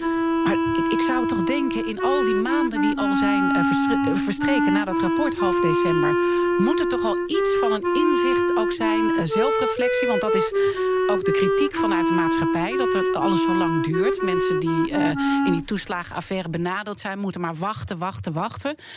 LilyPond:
\new Staff \with { instrumentName = "clarinet" } { \time 4/4 \tempo 4 = 123 e'1 | fis'4 e'8 d'8 cis'2~ | cis'4 d'4 e'4 f'4~ | f'2. g'4 |
f'2 e'4 a'4 | b'4 a'8 g'8 fis'4 g'4 | e'2 fis'4 e'4~ | e'8 fis'16 g'16 fis'4 e'8 d'8 cis'4 | }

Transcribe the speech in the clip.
Maar ik, ik zou toch denken, in al die maanden die al zijn verstreken na dat rapport half december, moet er toch al iets van een inzicht ook zijn, zelfreflectie. Want dat is ook de kritiek vanuit de maatschappij, dat het alles zo lang duurt. Mensen die uh, in die toeslagenaffaire benadeeld zijn, moeten maar wachten, wachten, wachten.